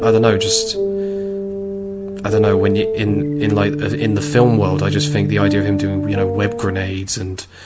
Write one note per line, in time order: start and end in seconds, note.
0.00 0.72 A3
0.72 2.26 G3
2.29 3.06 A3
3.07 5.37 D3
5.38 6.13 D4
6.13 6.90 A#3